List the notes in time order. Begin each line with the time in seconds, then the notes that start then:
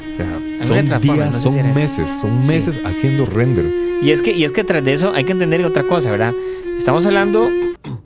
0.00 D#4
1.05 C#4
2.71 D#4
3.33 F4
4.40 F#4
6.63 F4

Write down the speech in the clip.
O sea, Alguna son días, no sé son si meses, son Sí. meses haciendo render. Y es que, y es que tras de eso hay que entender otra cosa, ¿verdad? Estamos hablando,